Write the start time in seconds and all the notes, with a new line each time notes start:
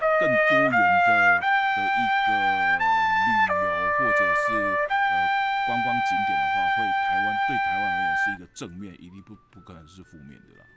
0.00 D#5
0.71 F5
1.41 G5
2.79 A5
3.48 D5
4.89 G5